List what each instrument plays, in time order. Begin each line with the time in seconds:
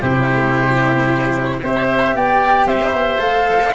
0.00 tuba C3, cello E4, oboe G4, flute C5
1.62 tuba C4, cello G4, oboe C5, flute E5
2.15 tuba B3, oboe D5, flute G5
2.66 tuba C4, oboe C5, flute E5
2.93 tuba B3
3.18 tuba A3, cello A4, flute F5